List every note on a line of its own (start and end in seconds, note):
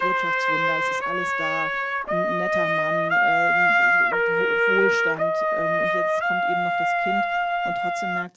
0.00 1.00 C5
1.00 2.04 C#5
2.07 3.10 D#5
3.10 4.11 F5
4.11 5.15 A#4
5.17 6.20 D#5
6.20 8.27 F5